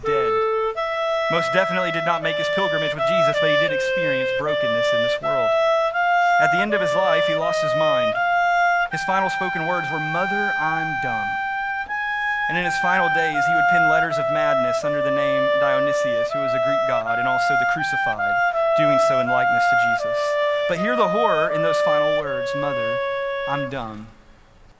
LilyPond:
\new Staff \with { instrumentName = "clarinet" } { \time 4/4 \tempo 4 = 81 a'4 e''2 d''4 | e''8 d''8 c''4 d''4 e''4 | f''4 d''4 dis''4 f''4 | g''1 |
gis''4 g''4 f''4 e''4 | d''2 e''4 f''4 | g''8 f''8 e''4 f''4 d''4 | dis''4 d''4 cis''2 | }